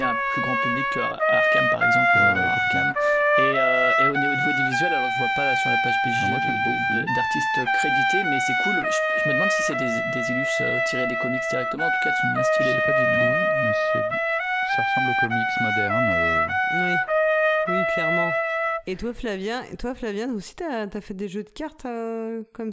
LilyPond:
\new Staff \with { instrumentName = "trumpet" } { \time 4/4 \tempo 4 = 102 cis''2 dis''4 f''4 | fis''4 d''4 e''4 fis''4 | g''1 | a''4 g''4 fis''4 dis''4~ |
dis''8 e''2.~ e''8 | fis''4 dis''2. | e''8 fis''8 g''4 fis''4 e''4 | fis''4 dis''4 e''2 | }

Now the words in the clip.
un plus grand public que Arkham, par exemple, euh, Arkham. Et, euh, et au niveau des visuels, alors je vois pas là sur la page BG ah, d'artistes crédités, mais c'est cool. Je, me demande si c'est des, des illus euh, tirés des comics directement. En tout cas, elles sont bien stylées. Je sais pas du tout, mais c'est du... ça ressemble aux comics modernes. Oui, oui, clairement. Et toi, Flavien, toi, Flavien, aussi, t'as as fait des jeux de cartes euh, comme